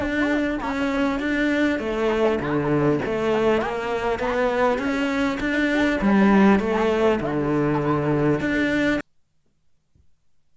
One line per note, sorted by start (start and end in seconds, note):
0.00 0.59 D4
0.62 1.19 C#4
1.19 1.79 D4
1.79 2.39 A3
2.40 3.00 D3
3.05 3.61 A3
3.61 4.19 A#3
4.19 4.78 B3
4.78 5.38 C#4
5.39 5.99 D4
6.01 6.59 G3
6.59 7.19 A3
7.20 8.40 D3
8.40 9.00 D4